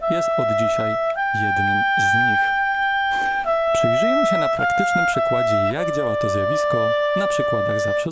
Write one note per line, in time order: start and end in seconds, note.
0.00 1.15 E5
1.15 3.45 G5
3.45 4.58 E5
4.58 5.13 F5
5.13 5.71 E5
5.76 8.06 D5